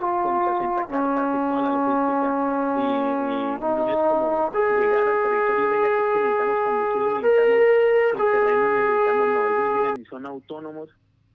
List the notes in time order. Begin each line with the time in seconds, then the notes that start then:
0.00 F4
0.89 C#4
3.60 D#4
4.53 G#4
7.22 A#4
8.18 G#4